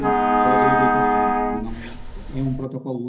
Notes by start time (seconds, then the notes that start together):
0.00 G#3 B3 D#4 G#4